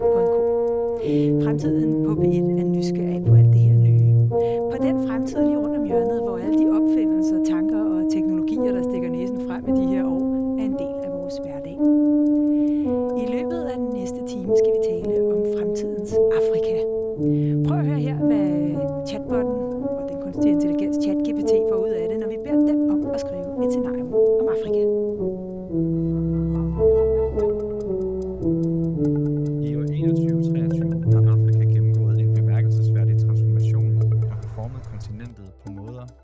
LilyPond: \new Staff \with { instrumentName = "tuba" } { \time 4/4 \tempo 4 = 56 ais4 d8 dis8 f4 ais,4 | ais8 c'8 d'8 ais8 dis'2 | b4 c'4 cis'4 d'4 | b4. a8 gis4 a4 |
d4 d'8 cis'8 b8 cis'8 d'4 | a4 d'8 cis'8 b8 a8 gis8 fis8 | e4 a8 gis8 fis8 e8 d4 | e4 a,2. | }